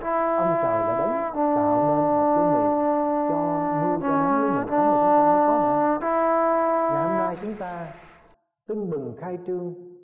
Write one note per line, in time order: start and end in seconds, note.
0.00 1.33 E4
1.33 4.00 D4
4.00 4.66 C#4
4.67 6.00 D4
6.00 7.33 E4